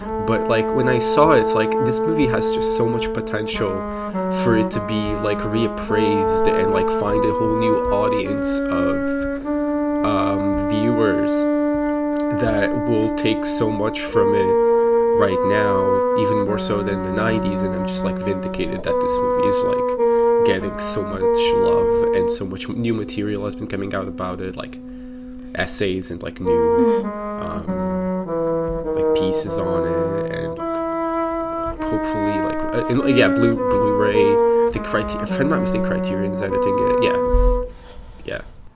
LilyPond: \new Staff \with { instrumentName = "bassoon" } { \time 4/4 \tempo 4 = 51 a2. gis8 fis8 | gis4 a4 b4 cis'4 | d'1 | ais4 b4 fis2 |
b4 ais8 gis8 ais4 b4~ | b2~ b8 ais8 gis8 fis8 | e8 dis8 e4 e'4 dis'4 | cis'8 b8 ais8 gis8 fis4 b4 | }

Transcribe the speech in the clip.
but like when I saw it, it's like this movie has just so much potential for it to be like reappraised and like find a whole new audience of um, viewers that will take so much from it right now, even more so than the 90s. And I'm just like vindicated that this movie is like getting so much love and so much new material has been coming out about it, like essays and like new um, like pieces on it and like hopefully like uh, in, yeah blue blu-ray i think criteria if i'm not mistaken criterion is editing it yeah it's yeah